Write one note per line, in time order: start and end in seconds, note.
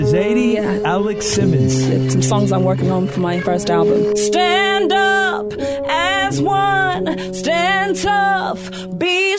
0.00 1.37 G#3
1.39 2.78 C3
2.79 3.44 C#3
3.44 5.54 G#3
5.58 6.28 C#4
6.30 6.94 C#3
6.94 9.03 F#3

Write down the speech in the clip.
Zadie, Yeah. Alex Simmons. It's some songs I'm working on for my first album. Stand up as one. Stand tough. Be